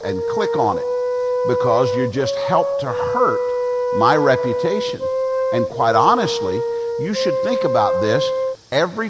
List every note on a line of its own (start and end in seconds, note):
0.00 0.69 A#4
0.69 2.12 B4
2.14 2.86 C#5
2.86 4.99 B4
4.99 5.70 C5
5.71 7.13 A#4
7.13 8.55 C5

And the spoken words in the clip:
and click on it because you just helped to hurt my reputation. And quite honestly, you should think about this every